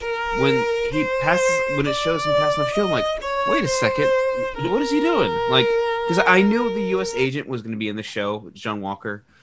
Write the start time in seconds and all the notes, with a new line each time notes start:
0.00 A#4
0.91 C5
1.84 D5
2.72 D#5
3.21 C#5
3.64 C5
4.54 A#4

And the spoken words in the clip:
when he passes when it shows him passing the shield i'm like wait a second what is he doing? Like, because I knew the U.S. agent was going to be in the show, John Walker.